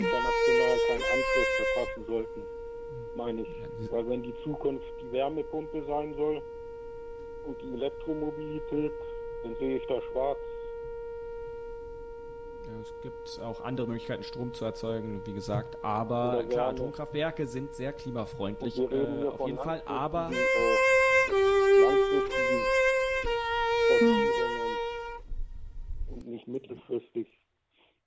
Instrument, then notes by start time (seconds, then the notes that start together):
violin
0.00 A#4
0.99 C5
1.96 A#4
20.32 C5
21.29 G4
22.31 C5
23.24 A#4